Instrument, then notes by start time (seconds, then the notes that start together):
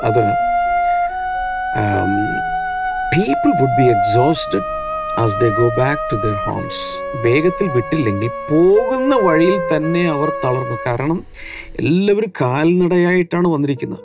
flute
0.00 F5
1.08 F#5
3.26 F5
4.34 D#5
6.54 C#5
8.74 C5
9.81 C#5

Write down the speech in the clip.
അത് people would be exhausted as they go back to their homes വേഗത്തിൽ വിട്ടില്ലെങ്കിൽ പോകുന്ന വഴിയിൽ തന്നെ അവർ തളർന്നു. കാരണം എല്ലാവരും കാൽനടയായിട്ടാണ് വന്നിരിക്കുന്നത്.